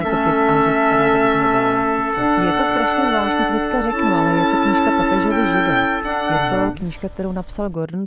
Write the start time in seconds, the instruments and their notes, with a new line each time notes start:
0.00 bassoon A3, clarinet C#4, trumpet A4, violin E5
2.13 bassoon D4, clarinet D4, violin F#5
3.89 bassoon C#4, clarinet E4, violin A5
5.30 violin G5
6.03 bassoon D4, clarinet D4, violin F#5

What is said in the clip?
jako tip a řek, ráda bys ho dala i teď? Je jako to tip. strašně zvláštní, co teďka řeknu, ale je to knížka Papežovi židé. Je mm-hmm. to mhm. knížka, kterou napsal Gordon